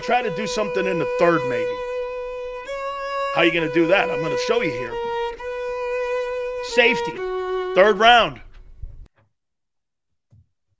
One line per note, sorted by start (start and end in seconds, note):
0.00 2.65 B4
2.65 3.55 C#5
3.57 4.88 B4
4.88 5.33 A#4
5.38 6.69 B4
6.69 7.14 A#4
7.16 8.06 F#4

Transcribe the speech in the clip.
try to do something in the third, maybe. How are you going to do that? I'm going to show you here. Safety, third round.